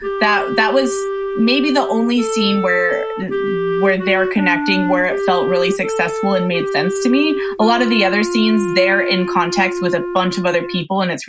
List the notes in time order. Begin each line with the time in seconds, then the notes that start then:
0.01 G4
2.15 A4
3.29 G4
3.97 F#4
4.34 D4
5.08 G4
5.79 A4
6.51 G4
7.57 F4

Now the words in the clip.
That, that was maybe the only scene where where they're connecting where it felt really successful and made sense to me a lot of the other scenes they're in context with a bunch of other people and it's